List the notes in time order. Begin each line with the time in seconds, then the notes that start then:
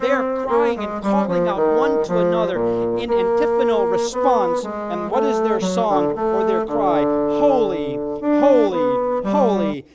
0.00 C4
0.48 A#3
0.76 G#3
1.02 G3
1.27 F3
1.55 D#3
2.08 F3
2.53 A#2
3.07 A#3
4.12 B3
4.62 G#3
5.11 A3
5.60 F#3
5.89 D3
6.15 A3
6.67 D3
8.20 D4
8.71 B3
9.23 G3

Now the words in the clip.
they are crying and calling out one to another in antiphonal response. And what is their song or their cry? Holy, holy, Holy